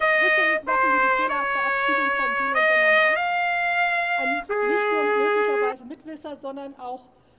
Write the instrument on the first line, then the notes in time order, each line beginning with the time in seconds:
trumpet
0.00 D#5
0.66 C5
1.29 C#5
2.54 D#5
3.16 F5
4.49 G#4